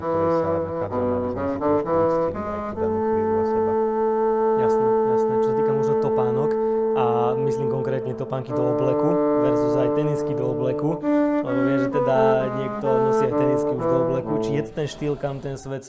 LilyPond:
\new Staff \with { instrumentName = "bassoon" } { \time 4/4 \tempo 4 = 131 e2 b,4 cis8 d8 | e4 gis4 a2~ | a1~ | a1~ |
a2~ a8 d4.~ | d1 | d'4 cis'4 b8 a8 gis4 | a4 d4 e4 a,4 | }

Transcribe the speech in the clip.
ktorej sa nachádzame, aby sme si trošku uctili aj tú danú chvíľu a seba. Jasné, jasné. Čo sa týka možno topánok a myslím konkrétne topánky do obleku versus aj tenisky do obleku, lebo viem, že teda niekto nosí aj tenisky už do obleku. Či je ten štýl, kam ten svet